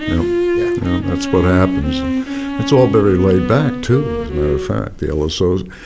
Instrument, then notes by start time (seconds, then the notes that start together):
viola
0.00 D#4
0.18 F4
0.85 D#4
1.02 C#4
1.82 C4
2.26 C#4
3.04 B3
3.91 A#3
4.29 F#3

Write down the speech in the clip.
are. Yep. Yeah. You that's what happens. It's all very laid back too. As a matter of fact, the LSOs,